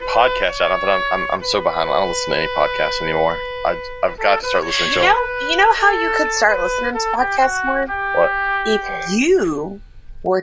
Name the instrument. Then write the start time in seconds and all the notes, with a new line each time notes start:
oboe
0.00 B4
0.47 C#5
1.40 B4
4.18 A4
4.42 B4
4.61 C#5
5.06 B4
5.77 A4
6.47 B4
6.94 A4
7.18 G4
7.39 F#4
7.87 G4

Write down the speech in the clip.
podcast out. Not that I'm, I'm, I'm so behind. I don't listen to any podcasts anymore. I, I've got to start listening You to know, them. you know how you could start listening to podcasts more? What? If you were